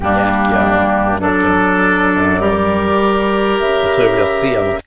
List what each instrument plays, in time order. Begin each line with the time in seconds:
0.00 bassoon G3, clarinet A#3, oboe D4, flute G4
1.19 bassoon F#3, clarinet D4, oboe A4, flute D5
2.39 bassoon G3, clarinet G4, oboe A#4
3.60 bassoon C#3, flute E5